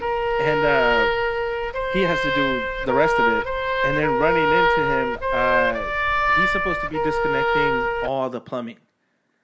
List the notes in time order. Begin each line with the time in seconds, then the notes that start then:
0.00 A#4
1.73 C5
2.87 A#4
3.45 C5
4.02 A#4
5.21 C5
5.73 D5
6.93 A#4